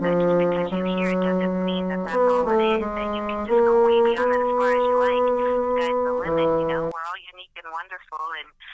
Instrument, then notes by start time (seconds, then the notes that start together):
bassoon
0.00 F3
0.70 F#3
2.10 B3
2.44 A3
2.79 G#3
3.47 A#3
4.15 B3
6.24 E3